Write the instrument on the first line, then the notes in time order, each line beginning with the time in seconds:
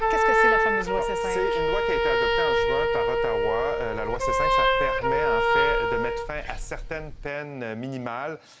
oboe
0.00 A4
0.86 A#4
4.19 C5
5.02 A#4